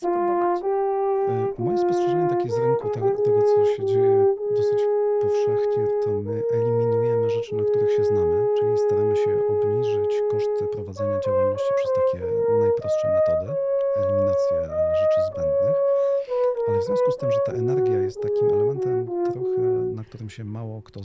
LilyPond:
\new Staff \with { instrumentName = "horn" } { \time 4/4 \tempo 4 = 96 f'4 g'4. f'4. | ais'8 gis'16 g'16 gis'4 g'4 gis'4~ | gis'2 ais'2 | gis'1~ |
gis'4. cis''8 c''8 cis''8 c''8 ais'8~ | ais'8 dis''4 cis''2 dis''8~ | dis''8 cis''4. b'8 ais'8 b'8 cis''8 | fis'4 gis'4 fis'8 f'8 fis'4 | }